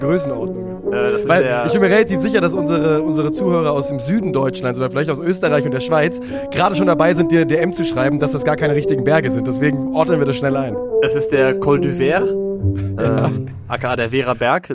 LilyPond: \new Staff \with { instrumentName = "tuba" } { \time 4/4 \tempo 4 = 143 cis'4 fis4 gis4 cis4 | ais4 c'4 d'4 dis'4 | b4 cis'4 fis2~ | fis4 b2 cis'4 |
d'4 e'4 f'8 e'8 d'8 c'8 | b8 a8 g4 c'2 | b4 c'8 b8 a4 g4 | f4 g4 g,4 c4 | }